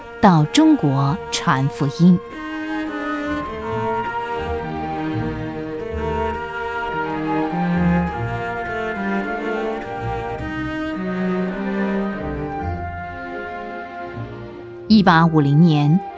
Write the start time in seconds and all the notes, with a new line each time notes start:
0.00 A#3
2.33 D#4
2.87 D4
3.46 A3
4.07 A#3
4.63 D#3
5.78 A3
6.34 A#3
6.93 D#3
7.51 F3
8.08 A#3
8.67 A3
8.96 G3
9.24 A3
9.82 A#3
10.39 D#4
10.95 F#3
11.55 G3
12.13 D3